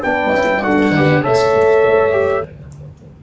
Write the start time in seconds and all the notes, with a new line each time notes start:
0.00 B3 D4 B4 G5
0.32 C#4 E4
0.62 D4 F#4 A4 F#5
0.94 G4 B4
1.22 A3 A4 C#5 E5
2.11 G4